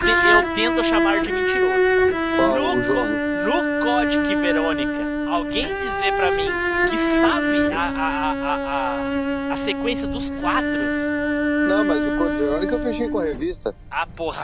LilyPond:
\new Staff \with { instrumentName = "cello" } { \time 4/4 \tempo 4 = 144 f'4 e'2 fis'4~ | fis'4 e'4 d'2~ | d'1~ | d'4. g'2 f'8~ |
f'8 e'4 d'4 cis'4.~ | cis'1~ | cis'4 d'2.~ | d'1 | }